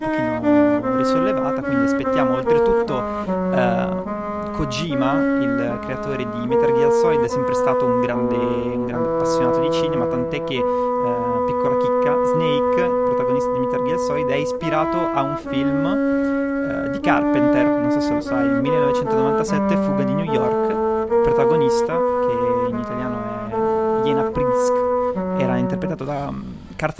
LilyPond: \new Staff \with { instrumentName = "bassoon" } { \time 4/4 \tempo 4 = 74 dis'8 d'8 c'4 cis'8 c'8 ais8 gis8 | fis4 gis4 cis'4 gis4 | ais4 b4 b,4 e4~ | e4 b2.~ |
b2 e'4 cis'4~ | cis'4 d'4. cis'8 b8 a8 | g4 a4 ais4 b4 | gis4 a4 b4 fis4 | }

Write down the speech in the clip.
pochino risollevata, quindi aspettiamo. Oltretutto, eh, Kojima, il creatore di Metal Gear Solid, è sempre stato un grande, un grande appassionato di cinema, tant'è che, eh, piccola chicca, Snake, protagonista di Metal Gear Solid, è ispirato a un film eh, di Carpenter, non so se lo sai, 1997, Fuga di New York, protagonista, che in italiano è Jena Prisk era interpretato da um, Kurt